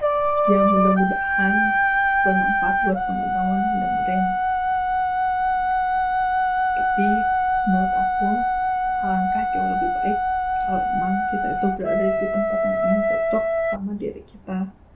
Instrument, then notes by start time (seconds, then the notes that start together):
flute
0.00 D5
0.95 G5
2.94 F#5
11.83 E5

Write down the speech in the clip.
Yang mudah-mudahan bermanfaat buat teman-teman yang dengerin. Tapi menurut aku alangkah jauh lebih baik kalau emang kita itu berada di tempat yang emang cocok sama diri kita.